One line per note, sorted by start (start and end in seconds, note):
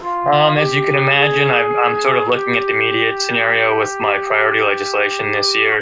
0.00 0.57 F4
0.57 1.14 G4
1.15 2.30 G#4
2.31 5.77 G4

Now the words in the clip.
Um, as you can imagine, i am sort of looking at the immediate scenario with my priority legislation this year.